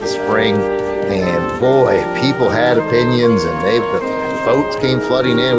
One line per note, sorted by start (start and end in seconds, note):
0.00 1.99 G3
0.00 1.17 A#3
0.00 1.59 D4
0.00 1.20 G4
1.20 1.61 C4
1.20 1.60 A4
1.59 2.39 D4
1.59 2.79 G4
1.59 2.78 A#4
1.99 2.39 F3
2.39 3.20 D#3
2.39 3.19 D#4
2.78 3.20 A4
2.78 3.18 C5
3.20 4.00 A#3
3.20 4.00 F4
3.20 4.40 A#4
3.20 4.00 C#5
4.00 4.40 C4
4.00 5.19 D#4
4.00 4.79 C5
4.41 4.79 C#4
4.41 5.21 G#4
4.79 5.19 D#4
4.79 5.58 A#4
5.19 5.58 D#3
5.19 5.58 C#4
5.19 5.58 G4